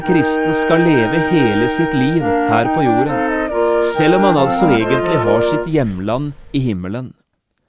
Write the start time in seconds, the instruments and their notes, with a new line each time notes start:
0.00 bassoon D#3, clarinet D#4, oboe A#4, flute G5
2.18 bassoon A#3, clarinet D4, flute F5
2.61 clarinet D#4, bassoon D#4, flute G5
2.83 bassoon D4, clarinet D4
3.05 bassoon C4, clarinet D#4, oboe A4, flute F5
3.28 flute D#5
3.48 bassoon A#3, clarinet F4, oboe A#4, flute D5
3.93 bassoon D#3, clarinet D#4, flute G5
4.15 clarinet D4
4.35 bassoon F3, clarinet C4, oboe A4, flute F5
4.56 bassoon G3, oboe A#4
4.78 bassoon A3, clarinet F4, oboe C5, flute D#5
5.01 bassoon F3, oboe A4
5.22 bassoon A#3, oboe A#4, flute D5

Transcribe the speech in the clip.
kristen skal leve hele sitt liv her på jorden, selv om han altså egentlig har sitt hjemland i himmelen.